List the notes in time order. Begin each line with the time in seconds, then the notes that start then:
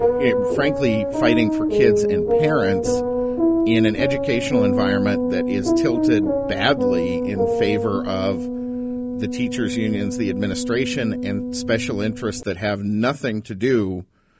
0.00 B3
0.57 C#4
1.13 D#4
1.69 G#3
2.27 A#3
2.84 B3
3.37 E4
3.97 C#4
4.50 B3
5.66 E4
5.94 D#4
6.25 C#4
6.77 B3
7.36 A#3
7.92 B3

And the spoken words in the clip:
eh, frankly, fighting for kids and parents in an educational environment that is tilted badly in favor of the teachers' unions, the administration, and special interests that have nothing to do